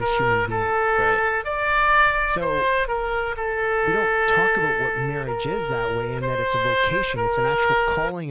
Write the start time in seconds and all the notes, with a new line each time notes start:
0.00 A#4
0.50 A4
1.44 D5
2.40 C5
2.87 A#4
3.36 A4
5.26 A#4
6.21 C5
7.16 A#4